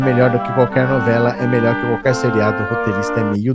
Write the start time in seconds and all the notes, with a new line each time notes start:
0.00 G3 A#3 D4 G4
0.38 E4
0.68 C4 F#4 A4
1.32 D4 G4 A#4
2.01 A3 C4 F4 C5
2.67 A#3 D5
3.03 D4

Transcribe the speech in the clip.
melhor do que qualquer novela, é melhor que qualquer seriado, o roteirista é meio